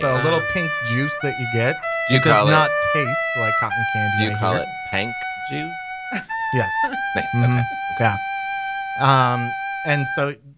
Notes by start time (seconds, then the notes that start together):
0.00 D5
1.20 F#5
1.81 E5
2.45 D5
3.04 E5
3.69 G5
4.26 F#5
6.28 A5
6.91 G5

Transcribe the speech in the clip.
So a little pink juice that you get. Do you it does call it- not taste like cotton candy. Do you I call hear. it pank juice? Yes. Nice. Mhm. Okay. Yeah. Um, and so